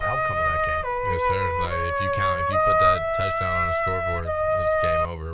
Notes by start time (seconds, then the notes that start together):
0.00 D#5
0.83 B4
1.69 C#5
2.52 D#5
2.94 E5
4.24 D#5